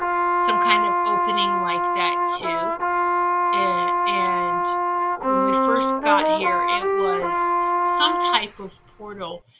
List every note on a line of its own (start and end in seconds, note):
0.00 2.40 F4
2.43 2.80 E4
2.80 5.20 F4
5.22 6.02 C4
6.02 6.19 D4
6.19 6.39 D#4
6.43 6.81 F4
6.81 7.20 G4
7.22 8.42 F4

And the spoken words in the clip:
some kind of opening like that too. And when we first got here, it was some type of portal